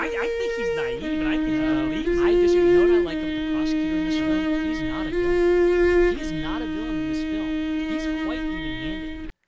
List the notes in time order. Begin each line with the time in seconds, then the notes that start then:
0.00 A#4
1.01 D#4
2.04 F4
3.07 D#4
5.12 F4
6.16 D#4